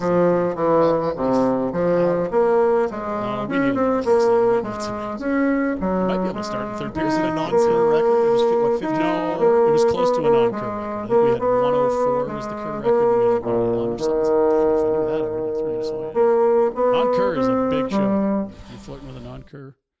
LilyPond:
\new Staff \with { instrumentName = "bassoon" } { \time 4/4 \tempo 4 = 104 f4 e4 c4 f4 | ais4 gis4 cis'8 c'8 ais4 | gis4 cis'4 fis4 gis4 | dis'4 ais2~ ais16 dis'8.~ |
dis'16 ais4 b8 ais8 gis4 ais8 b16~ | b4~ b16 gis4 ais4 ais,8.~ | ais,16 dis2.~ dis8. | ais4 b4 c'4 g4 | }